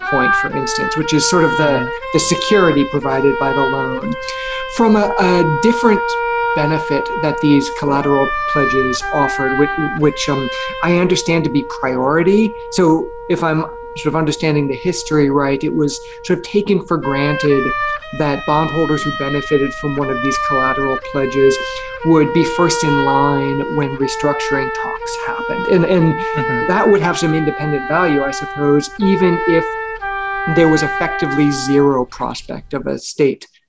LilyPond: \new Staff \with { instrumentName = "oboe" } { \time 4/4 \tempo 4 = 60 g'8 a'8 ais'4 c''4 ais'4 | c''4 ais'2. | d''4 g'4 c''4 ais'4~ | ais'1~ |
ais'4 c''8 d''8 dis''2 | d''4 c''4 ais'2 | a'4 ais'4 a'4 g'4~ | g'4 a'4 g'2 | }